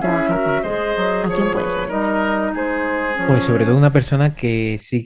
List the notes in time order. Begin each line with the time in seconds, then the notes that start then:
0.00 C#4 E4 G#4 E5
0.29 F#4 A#4
0.62 G#3 G#4 C5 D#5
0.96 F#3
1.27 F3 C#5
1.56 B4
1.88 G3 D#4 A#4 D#5
2.54 G#3 G#4 C5
3.12 F3 C#4 C#5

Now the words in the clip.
trabajar contigo. ¿A quién puedes ayudar? Pues sobre todo una persona que sí